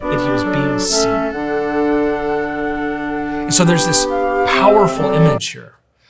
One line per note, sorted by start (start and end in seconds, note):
0.00 0.44 B3
0.00 0.88 D4
0.00 0.21 F#4
0.00 0.88 D5
0.21 0.42 G4
0.42 0.88 F#3
0.42 3.62 A4
0.88 1.32 A3
0.88 1.32 C#4
0.88 1.31 E5
1.31 3.64 D3
1.31 4.51 D4
1.31 3.63 F#5
3.63 4.52 B3
3.63 4.95 G4
3.63 4.07 G5
4.09 4.52 F5
4.51 5.38 C4
4.51 4.96 C4
4.51 4.97 E5
4.95 5.38 F#3
4.95 5.38 A4
4.95 5.38 D5